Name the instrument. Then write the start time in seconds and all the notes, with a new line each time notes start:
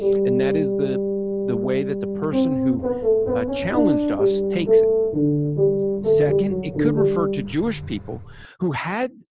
tuba
0.00 G3
2.32 C4
2.82 B3
3.02 A3
3.26 B3
3.47 C#4
3.73 D4
4.18 G3
4.66 A3
5.13 D3
5.56 G3
6.04 A3
6.28 G3
6.49 F#3
6.75 D3
6.95 G3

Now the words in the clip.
And that is the, the way that the person who uh, challenged us takes it. Second, it could refer to Jewish people who had